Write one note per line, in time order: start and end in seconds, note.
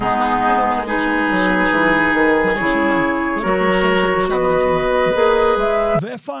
0.00 1.29 G#3
0.00 0.85 B3
0.00 0.86 D#4
0.00 0.86 G#4
0.86 2.57 D#4
0.86 3.41 G#4
0.86 2.55 B4
1.30 1.71 F#3
1.71 2.13 E3
2.13 2.56 D#3
2.55 3.44 C#3
2.55 3.42 E4
2.55 4.27 C#5
3.41 4.29 F#3
3.41 5.13 F#4
3.41 4.27 A#4
4.29 5.15 B3
4.29 5.99 B4
4.29 5.58 D#5
5.13 5.56 A#3
5.13 5.99 G#4
5.56 5.99 G#3
5.56 5.99 E5